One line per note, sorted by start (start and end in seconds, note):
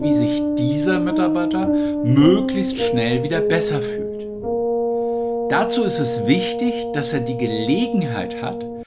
0.00 1.07 D4
1.07 1.62 D#4
1.63 2.19 D4
2.20 2.76 C4
2.78 3.31 A#3
3.31 4.42 G#3
4.43 8.83 A#3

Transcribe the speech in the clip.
wie sich dieser Mitarbeiter möglichst schnell wieder besser fühlt. Dazu ist es wichtig, dass er die Gelegenheit hat,